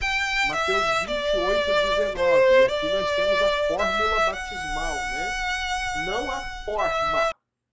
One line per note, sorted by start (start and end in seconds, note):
0.01 0.53 G5
0.53 1.07 E5
1.07 2.15 D5
2.16 2.68 C5
2.68 3.76 D5
3.78 4.32 E5
4.32 6.76 F#5
6.78 7.32 E5